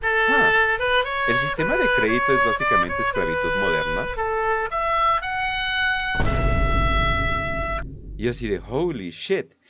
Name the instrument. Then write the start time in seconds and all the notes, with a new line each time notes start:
oboe
0.02 A4
0.79 B4
1.04 C#5
1.57 B4
2.07 C#5
2.59 D5
2.88 C#5
3.13 B4
4.16 A4
4.70 E5
5.21 F#5
6.25 E5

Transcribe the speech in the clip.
huh, el sistema de crédito es básicamente esclavitud moderna. Y así de, holy shit.